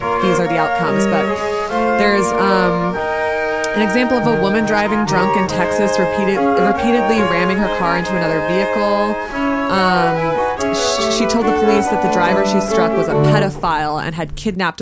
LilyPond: <<
  \new Staff \with { instrumentName = "flute" } { \time 4/4 \tempo 4 = 142 cis''4 f''4 dis''2 | f''4 d''2 g''4~ | g''2.~ g''8 gis''8 | ais''4 gis''2 f''4 |
g''4 gis''2.~ | gis''2. fis''4 | gis''4 e''2 fis''4~ | fis''4 e''2 d''4 | }
  \new Staff \with { instrumentName = "violin" } { \time 4/4 ais'8 c''8 cis''2. | c''4 ais'2.~ | ais'1 | dis''16 cis''8. c''2 gis'4 |
cis''2 c''8 ais'8 c''4~ | c''2 cis''4. b'8~ | b'4 cis''4. b'8 a'4 | b'2 a'8 g'8 fis'4 | }
  \new Staff \with { instrumentName = "trombone" } { \time 4/4 f'4 ais'2 gis'4 | f'2. dis'4~ | dis'2.~ dis'8 f'8 | g'4 dis'2 cis'4~ |
cis'8 dis'8 f'4 dis'8 cis'8 dis'4~ | dis'2 e'4 fis'4 | e'8 fis'8 gis'4 g'4 fis'8 e'8 | d'2 cis'4 a4 | }
  \new Staff \with { instrumentName = "double bass" } { \time 4/4 ais2 g4 gis4 | a4 ais2 dis'4~ | dis'2 dis4 dis'4 | dis4 gis2 cis'8 c'8 |
ais4 gis2.~ | gis2 cis'4 dis'4 | e'8 dis'8 cis'8 b8 a4 d'8 cis'8 | b8 a8 g4 a4 d4 | }
>>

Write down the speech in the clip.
these are the outcomes. But there's um an example of a woman driving drunk in Texas repeated repeatedly ramming her car into another vehicle. Um she told the police that the driver she struck was a pedophile and had kidnapped